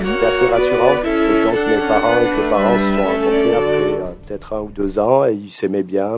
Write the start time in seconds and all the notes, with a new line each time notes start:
0.00 A#3 F#4 C#5 F#5
0.53 B3 B4 D5
1.02 C#4 E4 A4 E5
1.53 D4 F#5
1.79 C#4
2.05 B3 B4
2.33 A3
2.53 G3 E5
3.03 A3 C#4 A4
3.30 D5
3.54 D3 F#4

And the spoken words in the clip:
c'était assez rassurant. Et donc mes parents et ses parents se sont rencontrés après euh, peut-être un ou deux ans et ils s'aimaient bien.